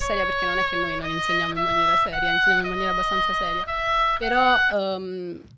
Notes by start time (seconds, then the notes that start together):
0.00 C#5
1.02 D#5
1.55 E5
2.11 F#5
2.63 D#5
3.67 E5
4.21 F#5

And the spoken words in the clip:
seria perché non è che noi non insegniamo in maniera seria, insegniamo in maniera abbastanza seria, però ehm,